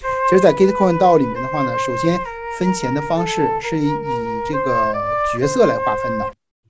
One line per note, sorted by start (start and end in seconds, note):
0.02 0.45 C5
0.45 1.35 B4
1.35 2.24 C5
2.24 3.15 A#4
3.16 3.61 A4
3.62 4.52 A#4
4.52 4.93 C5
4.93 5.38 D5
5.41 6.31 C5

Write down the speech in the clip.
其实，在 Gitcoin 道里面的话呢，首先分钱的方式是以这个角色来划分的